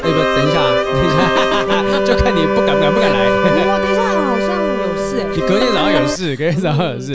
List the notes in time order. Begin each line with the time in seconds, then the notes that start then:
0.00 C4 G4 C5 D#5
0.45 B4 D5
0.83 C3 C5 D#5
1.65 G3 B4 D5
5.36 C4 C5 D#5
5.78 D4